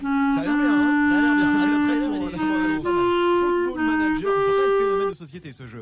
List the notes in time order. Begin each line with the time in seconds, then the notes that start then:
0.00 C#4
0.43 D4
2.34 D#4
2.81 F4
3.72 D#4
4.22 G4